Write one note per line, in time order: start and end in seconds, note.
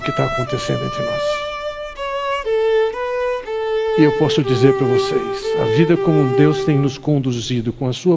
0.00 0.46 E5
0.46 1.95 D5
1.96 2.45 C#5
2.45 2.93 A4
2.93 3.42 B4
3.45 4.42 A4
4.42 5.42 G4
5.42 5.91 A4
5.94 6.94 G4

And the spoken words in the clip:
que está acontecendo entre nós. E eu posso dizer para vocês: a vida como Deus tem nos conduzido, com a sua